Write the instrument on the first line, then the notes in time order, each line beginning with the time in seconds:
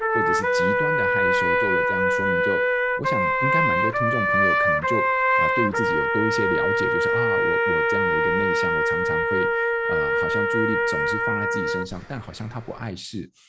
trumpet
0.00 A4
0.43 B4
3.04 C5
3.93 D5
4.82 C5
5.73 A#4